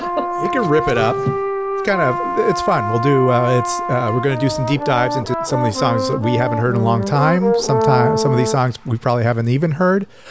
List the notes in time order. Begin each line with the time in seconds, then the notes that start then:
0.00 F4
0.94 G4
1.90 F4
4.28 D#4
4.76 D4
5.25 E4
5.49 D4
5.73 C4
6.20 D4
6.66 G3
7.15 C4
7.39 A#3
7.64 A3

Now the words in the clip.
we can rip it up. Kind of it's fun. We'll do. Uh, it's uh, we're going to do some deep dives into some of these songs that we haven't heard in a long time. Sometime some of these songs we probably haven't even heard.